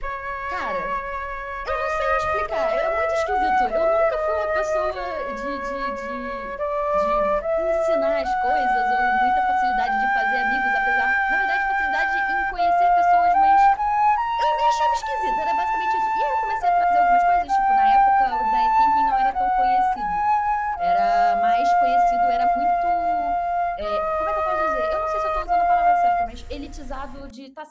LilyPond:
\new Staff \with { instrumentName = "flute" } { \time 4/4 \tempo 4 = 73 cis''2 dis''4 e''4 | fis''8 e''8 dis''4 cis''2 | d''4 e''4 fis''2 | g''2.~ g''16 f''8.~ |
f''16 g''8 gis''8 ais''4 a''4.~ a''16~ | a''16 f''4 g''4 a''4 g''16 fis''8~ | fis''16 gis''4 f''2~ f''8.~ | f''4 dis''2 f''4 | }